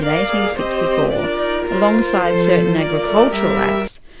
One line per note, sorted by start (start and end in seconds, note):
0.00 0.55 A#3
0.00 0.27 A#4
0.00 0.54 D5
0.00 0.57 F5
0.27 0.55 G#4
0.54 1.12 C4
0.54 1.12 G4
0.54 1.09 C5
0.54 1.09 D#5
1.09 1.37 D4
1.09 3.28 F4
1.09 1.64 D5
1.16 2.22 A#4
1.37 1.65 D#4
1.67 2.22 F4
1.67 2.77 C5
2.22 2.77 F3
2.22 2.77 A4
2.77 3.06 A#3
2.77 3.88 A#4
2.77 3.32 D5
3.06 3.31 A3
3.28 3.86 G3
3.28 3.83 G4
3.28 3.87 E5